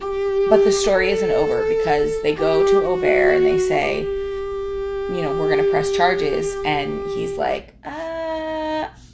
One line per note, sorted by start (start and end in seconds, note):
0.00 0.93 G4
0.93 2.35 A4
2.37 2.84 G4
2.84 3.80 F#4
3.81 7.60 G4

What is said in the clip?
but the story isn't over because they go to Aubert and they say, you know, we're gonna press charges, and he's like, uh,